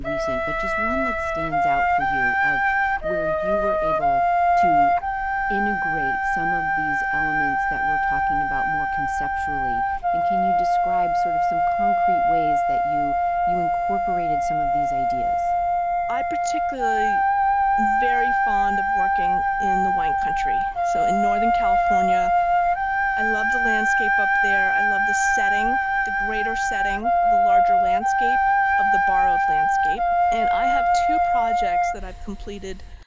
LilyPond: \new Staff \with { instrumentName = "flute" } { \time 4/4 \tempo 4 = 60 e''4. f''8 g''4 dis''4 | f''4 g''2.~ | g''2 f''2~ | f''1~ |
f''8. g''2.~ g''16~ | g''8. f''2 g''4~ g''16~ | g''2. f''4 | g''2 f''2 | }